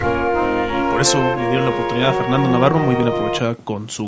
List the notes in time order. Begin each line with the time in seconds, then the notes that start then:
0.00 A#3 C#4 F4 A#4
0.32 C4 D#4
0.67 C#4 F4 A#4
1.03 C4 A4 C5
1.35 A#3 A#4 C#5
1.69 G#3
2.02 F#3 F#4
2.39 F3
2.72 D#3 D#5
3.06 F4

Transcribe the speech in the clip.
Y por eso le dieron la oportunidad a Fernando Navarro, muy bien aprovechada con su